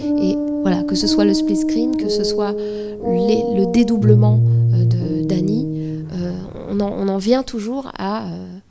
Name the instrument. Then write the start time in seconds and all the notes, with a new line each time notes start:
tuba
0.00 D4
1.01 D#4
2.00 G#3
3.03 A#3
4.00 A#2
5.01 D#3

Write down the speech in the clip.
Et voilà, que ce soit le split screen, que ce soit le dédoublement de d'Annie, on, on, en vient toujours à